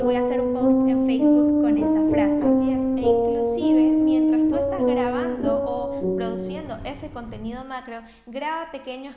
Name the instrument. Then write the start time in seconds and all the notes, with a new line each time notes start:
tuba
0.00 B3
0.60 C4
1.19 D4
1.80 D#4
2.11 D4
2.42 C4
3.02 A#3
3.60 D#4
4.51 C#4
4.78 B3
5.42 C#4
6.01 F#3